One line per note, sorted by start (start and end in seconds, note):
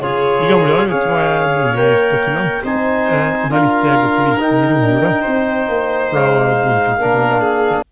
0.00 0.87 C#3
0.00 0.88 F4
0.00 0.88 G#4
0.00 0.88 C#5
0.88 1.75 C#4
0.88 1.75 G#4
0.88 2.62 C#5
0.88 1.77 F5
1.75 2.62 A#3
1.75 2.62 A#4
1.75 2.64 G5
2.63 3.50 C4
2.63 3.50 D#4
2.63 3.49 C5
2.63 3.52 G#5
3.49 4.37 D4
3.49 4.37 F4
3.49 5.21 A#4
3.49 4.39 F5
4.37 4.80 D#4
4.37 6.99 D#4
4.37 6.13 G5
4.80 5.24 D4
5.21 6.95 C5
5.27 5.68 C4
5.68 6.12 A#3
6.12 6.97 G#3
6.12 7.82 F5
6.97 7.82 A#3
6.97 7.82 D4
6.97 7.40 A#4
7.40 7.82 G#4